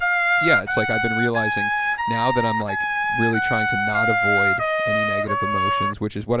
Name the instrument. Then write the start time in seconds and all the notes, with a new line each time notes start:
trumpet
0.00 F5
0.66 F#5
1.33 G#5
1.97 A#5
2.67 G#5
3.33 F#5
3.94 F5
4.59 D#5
5.27 C#5